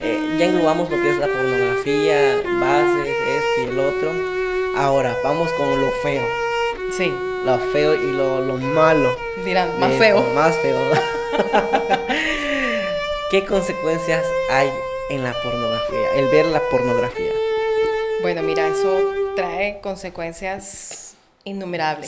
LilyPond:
\new Staff \with { instrumentName = "violin" } { \time 4/4 \tempo 4 = 98 dis'4. f'8 g'4 gis'4 | f'4 ais'4 fis'2 | b'2 ais'4 fis'4~ | fis'2 b'4 ais'4~ |
ais'1 | d''2 c''2~ | c''4 d''4 c''4 b'4 | a'2 g'2 | }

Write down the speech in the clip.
ya englobamos lo que es la pornografía, bases, esto y el otro. Ahora, vamos con lo feo. Sí. Lo feo y lo, malo. Dirán, más feo. más feo. ¿Qué consecuencias hay en la pornografía? El ver la pornografía. Bueno, mira, eso trae consecuencias innumerables.